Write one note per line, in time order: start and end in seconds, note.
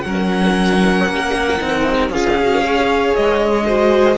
0.00 1.07 F#3
0.00 1.59 C#4
0.00 2.11 A#4
0.00 2.07 F#5
1.07 1.59 A#3
1.59 2.10 C4
1.59 2.11 D#4
2.10 3.13 C#4
2.10 2.38 F4
2.10 2.63 G#4
2.10 3.15 F5
2.42 2.60 F#4
2.60 3.63 G#4
2.66 3.66 C#5
3.15 4.17 G#3
3.15 4.17 D#5
3.65 4.17 F#4
3.65 4.17 C5